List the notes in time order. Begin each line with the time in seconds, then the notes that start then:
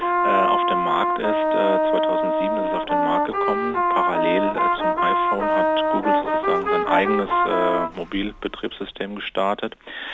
0.00 F4
1.22 D#4
2.87 D4
3.33 G4
3.74 F4
4.13 D#4
4.57 F4
4.79 D#4
4.96 F4
5.40 D#4
6.03 D4
6.26 D#4
6.42 G4
6.65 G#4
6.87 D4
7.05 G4
7.30 F4
7.49 E4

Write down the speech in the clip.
äh, auf dem Markt ist. Äh, 2007 ist es auf den Markt gekommen. Parallel äh, zum iPhone hat Google sozusagen sein eigenes äh, Mobilbetriebssystem gestartet,